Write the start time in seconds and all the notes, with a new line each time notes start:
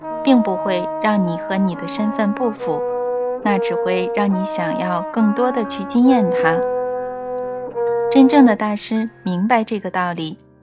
0.00 D#4
1.71 C#4
2.57 B3
3.42 A#3
4.32 D#4
5.16 C#4
5.99 B3
7.71 A#3